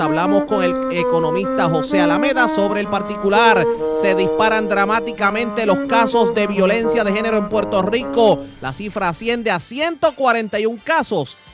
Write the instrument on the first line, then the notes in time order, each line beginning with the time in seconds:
bassoon
0.00 D#4
0.22 D4
0.49 C4
0.95 B3
1.41 C4
1.88 D4
2.32 D#4
2.82 G#3
3.32 A#3
3.76 D#3
5.17 G#3
5.63 C#4
5.88 C4
6.11 A#3
6.33 G#3
6.54 F#3
6.82 D#3
7.02 G#3
7.51 G#2
7.98 C#3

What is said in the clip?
Hablamos con el economista José Alameda sobre el particular. Se disparan dramáticamente los casos de violencia de género en Puerto Rico. La cifra asciende a 141 casos